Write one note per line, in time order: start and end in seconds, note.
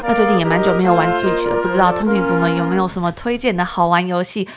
0.00 0.41 A#3
0.00 0.21 A#4
0.00 0.43 D5
0.00 0.40 F5
0.23 0.42 G#4
0.40 0.81 D#3
0.40 0.82 G4
0.40 0.83 A#4
0.40 0.81 D#5
0.81 1.22 A3
0.81 2.05 F4
0.81 1.43 C5
0.81 1.21 F5
1.21 1.64 A#3
1.21 1.41 D#5
1.43 1.83 A#4
1.43 1.62 D5
1.62 2.05 F3
1.62 1.82 C5
1.83 2.04 A4
1.83 2.03 D5
2.05 2.86 A#3
2.05 2.87 C#4
2.05 2.87 F4
2.05 2.86 A#4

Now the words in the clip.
那最近也蛮久没有玩 Switch 了，不知道通勤族们有没有什么推荐的好玩游戏？